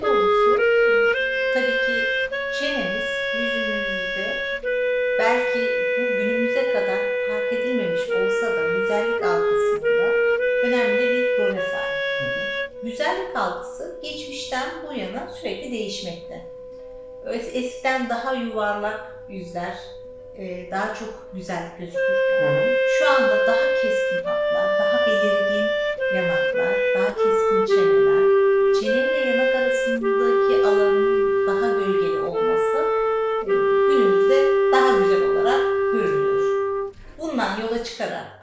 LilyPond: \new Staff \with { instrumentName = "clarinet" } { \time 4/4 \tempo 4 = 52 gis'8 ais'8 c''4 cis''2 | b'2. ais'4 | gis'8 ais'8 b'4 cis''4 b'4~ | b'1~ |
b'2. c''4~ | c''4 d''4. c''8 b'8 a'8 | g'4 c''4 g'2 | a'4 g'2. | }